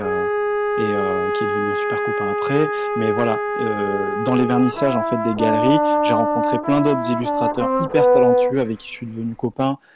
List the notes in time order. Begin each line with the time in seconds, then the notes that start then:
0.00 G#4
4.75 E4
5.37 D4
6.62 E4
7.23 D4
7.58 C4
7.90 B3